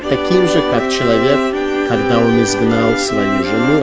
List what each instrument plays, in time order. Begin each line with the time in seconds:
0.00 cello B3, viola D4, violin G4 D5
0.77 viola C4, cello C4, violin E5
1.52 cello B3, viola D4, violin G5
1.90 viola C4
2.30 viola D4
2.69 violin F5
3.07 cello C4, viola C4, violin E5
3.44 viola D4, violin F5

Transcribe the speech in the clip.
таким же, как человек, когда он изгнал свою жену,